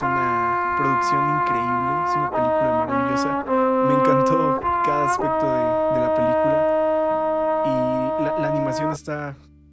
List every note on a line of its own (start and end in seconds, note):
0.01 2.32 F4
2.32 2.87 D#4
2.87 3.45 C#4
3.46 4.61 C4
4.61 5.19 F4
5.21 8.96 D#4